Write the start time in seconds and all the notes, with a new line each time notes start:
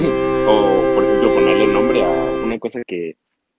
0.00 C3 E4 G4 C5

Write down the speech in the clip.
O, por ejemplo, ponerle nombre a una cosa que